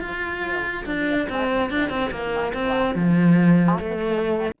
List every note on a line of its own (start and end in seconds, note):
0.00 0.84 F4
0.85 1.27 D4
1.29 1.70 C4
1.70 1.89 D4
1.89 2.10 C4
2.11 2.53 A#3
2.53 2.94 C4
2.94 3.78 F3
3.79 4.52 A3